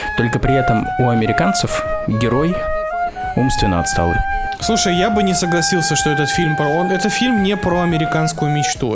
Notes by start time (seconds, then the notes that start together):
0.00 G#5
0.44 F5
0.82 F#5
1.24 F5
1.67 D#5
2.10 C#5
2.49 D#5
2.89 F5
3.13 F#5
3.35 G#5
3.75 G5
4.59 F5
5.42 G5
7.49 G#5
7.91 F5
8.35 F#5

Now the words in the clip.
Только при этом у американцев герой умственно отсталый. Слушай, я бы не согласился, что этот фильм про... Он, это фильм не про американскую мечту.